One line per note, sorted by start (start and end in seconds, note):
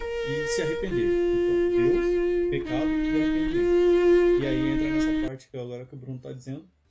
0.00 0.88 A#4
0.89 2.65 F4
2.65 3.53 D#4
3.53 4.41 F4
4.42 5.28 D#4